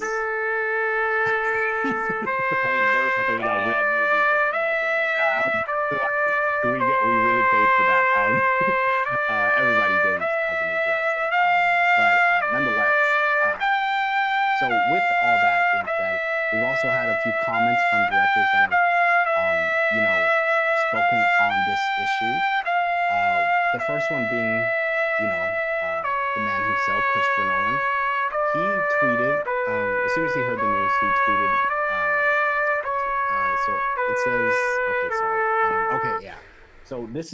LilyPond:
\new Staff \with { instrumentName = "trumpet" } { \time 4/4 \tempo 4 = 53 a'2 c''4 d''4 | e''4 d''4 c''2 | d''4 e''4 f''4 d''4 | g''4 f''4 e''4. f''8 |
g''8 f''8 e''4. f''8 g''4 | f''4 e''2 cis''4~ | cis''4 d''4 b'4 cis''4 | d''4 cis''4 b'4 a'4 | }